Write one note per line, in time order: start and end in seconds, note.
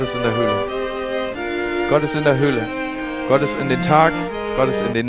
0.00 0.67 B3
0.00 1.34 G4
0.00 0.66 D5
0.00 0.69 D5
0.67 1.32 C4
0.67 1.35 C5
0.67 1.34 D#5
1.32 1.98 D4
1.32 2.01 F4
1.32 2.67 A#4
1.32 1.98 F5
1.98 3.96 D#4
1.98 2.35 D#4
1.98 3.30 G5
2.36 2.65 D4
2.65 2.98 C4
2.65 3.98 C5
2.99 3.32 A#3
3.31 3.64 G#3
3.31 4.30 F5
3.64 3.97 F3
3.96 4.30 A#3
3.96 4.28 D4
3.96 4.93 A#4
4.28 4.63 G#3
4.28 4.93 G#4
4.28 4.93 D#5
4.63 4.93 G3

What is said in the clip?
ist in der Höhle. Gott ist in der Höhle. Gott ist in den Tagen, Gott ist in den